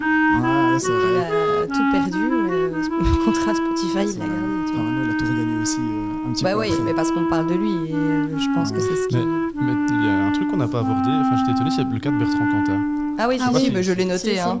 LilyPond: \new Staff \with { instrumentName = "clarinet" } { \time 4/4 \tempo 4 = 145 dis'4 e'4 fis'4 gis'4 | cis'4 dis'8 e'8 fis'8 dis'8 e'4~ | e'2 dis'2~ | dis'1 |
e'2. d'4 | cis'4 fis'4 e'4 d'4~ | d'2 c'2~ | c'4 d'2. | }